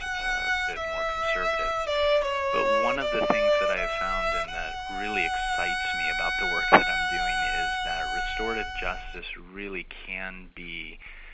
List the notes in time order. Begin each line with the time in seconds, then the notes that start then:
0.00 F#5
0.76 E5
1.86 D5
2.22 C#5
3.00 D5
3.76 E5
4.47 F#5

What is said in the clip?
uh, a bit more conservative. But one of the things that I have found and that really excites me about the work that I'm doing is that restorative justice really can be